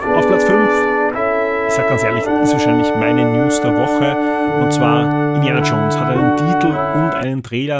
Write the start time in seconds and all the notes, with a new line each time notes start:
0.00 B3 D4 G#4 D5
1.13 C#4 E4 A4 E5
2.22 D4 F#5
2.28 D4
4.47 D3
5.60 E4
6.15 D4 F#4
6.70 C#4 E4